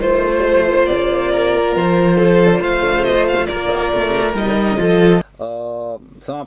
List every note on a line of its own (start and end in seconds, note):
0.00 0.87 A3
0.00 4.35 F4
0.00 0.86 C5
0.00 1.31 C5
0.86 1.76 A#3
0.86 1.73 D5
1.31 2.17 A#4
1.76 2.60 F3
1.76 2.62 C5
2.17 2.60 A4
2.60 3.47 A3
2.60 3.47 C5
2.60 3.04 F5
3.04 3.26 D#5
3.27 3.46 F5
3.46 3.92 A#3
3.46 4.79 A#4
3.46 4.33 D5
3.92 4.34 A3
4.34 4.77 G3
4.34 4.77 D#4
4.34 5.21 D#5
4.77 5.21 F3
4.77 5.20 F4
4.77 5.21 A4